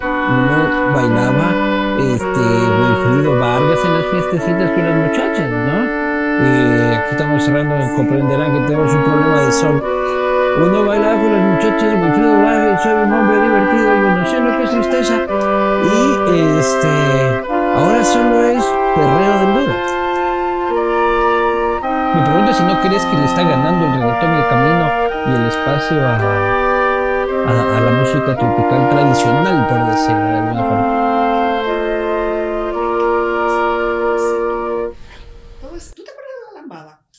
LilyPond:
<<
  \new Staff \with { instrumentName = "flute" } { \time 4/4 \tempo 4 = 55 b'2 cis''4 d''4 | e''4 fis''2.~ | fis''4 d''4 e''4 fis''4 | g''4 e''4 d''4 e''4 |
f''4 g''4 a''4 ais''4 | g''4 a''4 f''4 g''4~ | g''4 dis''4 f''4 g''4 | f''4 dis''4 d''2 | }
  \new Staff \with { instrumentName = "oboe" } { \time 4/4 fis'4 b'4 ais'4 b'4 | a'2.~ a'8 b'8 | cis''4 b'4 a'2 | g'4. c''8 b'4 c''4 |
b'4 c''2 d''4 | dis''2 d''4 dis''4 | d''4 c''4 ais'2 | c''2 ais'2 | }
  \new Staff \with { instrumentName = "clarinet" } { \time 4/4 d'2 fis'2 | e'4 d'2. | cis'4 fis'4 e'4 d'4~ | d'4 e'8 f'8 g'2 |
f'4 g'4 f'2 | dis'4 c'4 ais'2 | g'2 f'4 dis'4 | c'4 f'2. | }
  \new Staff \with { instrumentName = "bassoon" } { \time 4/4 b4 g4 fis4 b4 | cis'4 d'2. | ais4 b4 cis'4 d'4 | b4 c'4 g4 c'4 |
d'4 e'4 f'4 ais4 | c'4 f4 ais4 dis'4 | b4 c'4 d'4 dis'4 | a2 ais2 | }
>>